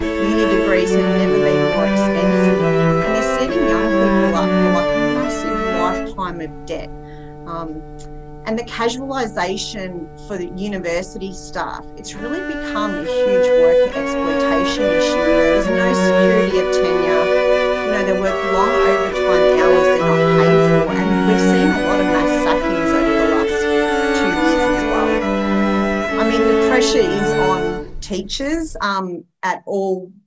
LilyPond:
<<
  \new Staff \with { instrumentName = "violin" } { \time 4/4 \tempo 4 = 69 cis''4 d''2 e''4 | cis''4 d''4 e''4 fis''4~ | fis''1~ | fis''1~ |
fis''4 d''4 cis''4 d''4~ | d''4 e''4 d''8 cis''8 e''4 | fis''2 e''4 fis''4~ | fis''4 e''2 fis''4 | }
  \new Staff \with { instrumentName = "violin" } { \time 4/4 a'2 b'2 | a'1~ | a'1~ | a'2. b'4 |
cis''4 b'4 ais'4 b'4~ | b'4 cis''4 b'2 | ais'4 b'4. a'4. | b'2 a'2 | }
  \new Staff \with { instrumentName = "viola" } { \time 4/4 e'4 fis'4 g'2 | e'4 d'4. cis'8 d'4~ | d'1~ | d'1 |
cis'4 d'8 e'8 fis'2~ | fis'4 g'4 fis'4 g'4 | cis'4 d'4 e'4 d'4~ | d'2 cis'4 a4 | }
  \new Staff \with { instrumentName = "cello" } { \time 4/4 a4 fis8 d8 g8 fis8 e8 c'8 | a8 g8 fis8 d8 a4 d4~ | d1~ | d2 d'4 b4 |
ais4 b4 fis4 b4~ | b4 ais4 b4 e4 | fis4 b4 cis'4 d'8 cis'8 | b8 a8 g4 a4 d4 | }
>>